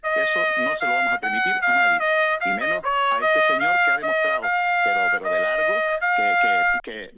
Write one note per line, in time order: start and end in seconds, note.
0.03 0.80 D#5
0.80 1.20 F5
1.21 1.61 F#5
1.61 1.99 F5
1.99 2.39 D#5
2.40 2.59 F5
2.59 2.79 D#5
2.83 3.21 C#5
3.21 3.59 D#5
3.59 3.99 F5
4.02 4.42 D#5
4.42 5.22 F5
5.23 6.01 D#5
6.01 6.80 F5